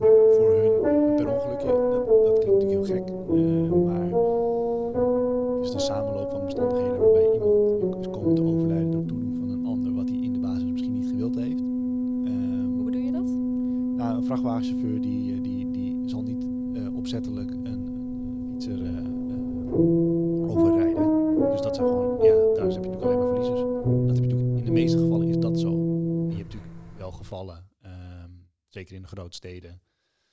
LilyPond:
\new Staff \with { instrumentName = "tuba" } { \time 4/4 \tempo 4 = 73 a4 d'8 cis'8 b8 a8 g8 fis8 | e8 f8 ais4 b4 cis'4 | b8 a8 gis8 fis8 e4 b4~ | b1~ |
b1~ | b1 | e4 e'8 dis'8 cis'8 b8 a8 fis8 | b4 b,4 e2 | }